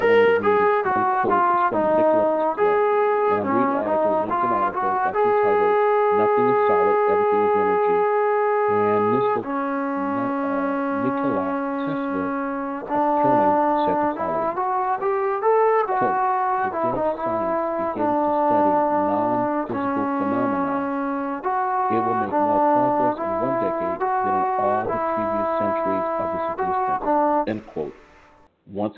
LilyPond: \new Staff \with { instrumentName = "trombone" } { \time 4/4 \tempo 4 = 70 ais'8 gis'8 fis'8 f'8 dis'4 gis'4 | cis'8 dis'8 f'8 fis'8 gis'2~ | gis'2. cis'4~ | cis'2. d'4~ |
d'8 e'8 fis'8 g'8 a'8 fis'4 e'16 dis'16 | e'4 d'2 cis'4~ | cis'4 fis'4 d'4 e'4 | fis'4 e'2 fis'8 d'8 | }